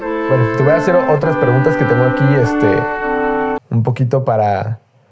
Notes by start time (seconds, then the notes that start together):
0.00 A3 E4 A4 C5
0.60 D4
0.86 C4
1.20 B3 D4 G4 B4
1.79 C4
2.39 D4 F#4 A4
2.99 D3 C4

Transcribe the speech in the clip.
Bueno, te voy a hacer otras preguntas que tengo aquí, este, un poquito para,